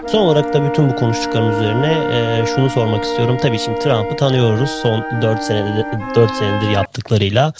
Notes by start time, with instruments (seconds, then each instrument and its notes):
0.00 bassoon A#3, clarinet D4, oboe A#4, flute F5
4.20 bassoon D#4, clarinet D#4, flute G5
5.11 bassoon D4
5.98 bassoon C4, oboe C5, flute G#5